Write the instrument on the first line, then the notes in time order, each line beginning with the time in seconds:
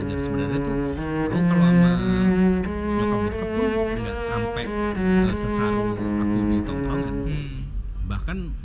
cello
0.00 C#3
0.96 D#3
1.33 F3
1.97 F#3
2.65 G#3
3.31 A3
3.97 A#3
4.65 G#3
4.95 F#3
5.30 G#3
5.98 G#2
6.65 C#3